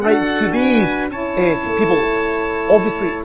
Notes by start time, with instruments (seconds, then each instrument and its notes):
0.00 tuba D4, saxophone F#4, trumpet A4, oboe F#5
0.52 trumpet B4, oboe G#5
1.09 tuba C#4, saxophone E4, trumpet C#5, oboe A5
1.65 tuba A3